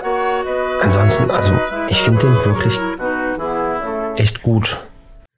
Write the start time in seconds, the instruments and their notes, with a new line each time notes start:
0.00 bassoon A#3, clarinet F#4, oboe C#5, flute F#5
0.43 bassoon B3, oboe B4, flute D#5
0.85 oboe C#5, flute E5
1.06 bassoon A#3
1.27 bassoon B3, oboe B4, flute D#5
1.49 bassoon D#4
1.70 bassoon G#3, clarinet E4, flute E5
1.90 bassoon F#3, clarinet F#4, oboe A#4, flute D#5
2.11 bassoon E3, clarinet G#4, oboe B4, flute C#5
2.52 bassoon F#3, clarinet F#4, oboe A#4
2.75 clarinet E4
2.97 bassoon B2, clarinet D#4, oboe F#4, flute B4
3.36 bassoon E3, clarinet B3, oboe E4, flute G#4
3.78 bassoon C#3, clarinet A3, flute A4